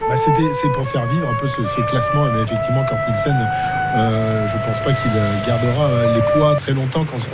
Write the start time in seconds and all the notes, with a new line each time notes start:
0.00 A4
0.40 B4
0.83 C#5
1.63 D5
2.47 E5
3.27 F#5
4.11 E5
5.78 D5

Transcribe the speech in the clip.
Bah, c'était, c'est pour faire vivre un peu ce, ce classement. Mais effectivement, Kurt Nielsen, euh, je pense pas qu'il euh, gardera euh, les poids très longtemps quand